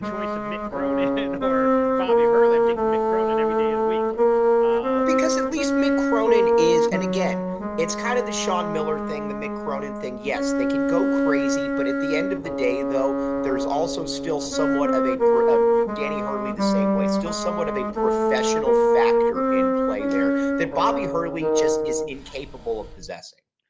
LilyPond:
\new Staff \with { instrumentName = "bassoon" } { \time 4/4 \tempo 4 = 87 gis4 cis4 c'4 ais4 | a2 ais4 c'4 | cis'4 ais4 fis4 gis4~ | gis2. cis'4~ |
cis'2 cis2~ | cis4 cis'8 c'8 ais4 gis4 | g4 gis4 a4 ais4 | c'4 cis'4 cis4 dis4 | }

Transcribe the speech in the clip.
choice of Mick Cronin or Bobby Hurley. I'm taking Mick Cronin every day of the week. Um, well, because at least Mick Cronin is, and again, it's kind of the Sean Miller thing, the Mick Cronin thing. Yes, they can go crazy, but at the end of the day, though, there's also still somewhat of a, a Danny Hurley the same way, still somewhat of a professional factor in play there that Bobby Hurley just is incapable of possessing.